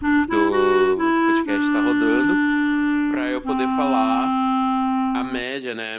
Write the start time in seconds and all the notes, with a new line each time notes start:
0.01 D4
0.27 E4
0.50 F#4
0.96 E4
1.45 D4
3.44 C4